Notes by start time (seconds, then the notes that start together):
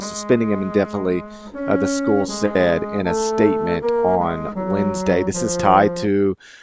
0.00 G#3
1.53 C#4
2.27 G#3
3.03 A3
3.81 A#3
4.18 G#3
4.54 F#3
5.33 F3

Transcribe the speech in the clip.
suspending him indefinitely. Uh, the school said in a statement on Wednesday. This is tied to